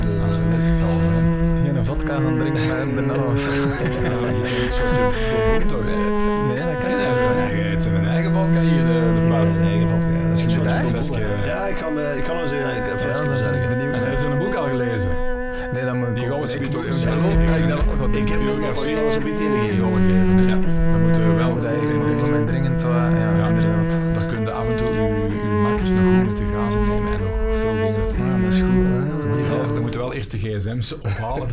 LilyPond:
\new Staff \with { instrumentName = "cello" } { \time 4/4 \tempo 4 = 64 e2 dis4 cis4 | b,4 b8 a8 gis4 b4 | e1 | b1~ |
b2 e4 gis4 | a8 gis8 fis4 e4 d4 | e2 a4 gis8 fis8 | gis4 a4 fis4 d4 | }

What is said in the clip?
Dus, eh, Absoluut, het zal wel zijn. Geen vodka gaan drinken met hem daarna. Ja, je kent het shotje boom toch, hè? nee, dat kan Ja, ik het niet. het zijn een eigen vodka hier, de, de pad. heb een eigen vodka. Dat is gewoon een. Ja, ik ga, me, ik ga nog eens een Ja, flesje dat ben ik benieuwd. En hij is een boek al gelezen. Nee, dat moet ik Die gaan we. Ik, geloof dat ik dat wel ga doen. Ik heb nu nog biografie. alles een beetje Die gaan we geven, hè? Ja. Dat moeten we wel moet goed eigenlijk moet, moet inlezen. mij dringend, ja, Ja. inderdaad. Daar kun je af en toe uw, uw makkers nog goed met de grazen nemen en nog veel dingen uit Ah, dat is goed. Ja, dat Dan moeten ik we wel, wel. dan moeten we wel eerst de gsm's ophalen.